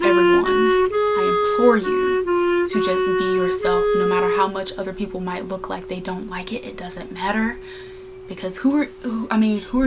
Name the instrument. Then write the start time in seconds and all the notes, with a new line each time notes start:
clarinet
0.00 F4
0.43 F#4
0.89 G#4
1.81 F#4
2.23 F4
2.69 F#4
3.58 G#4
4.48 F#4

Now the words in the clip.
everyone, I implore you to just be yourself no matter how much other people might look like they don't like it. It doesn't matter because who are who, I mean, who are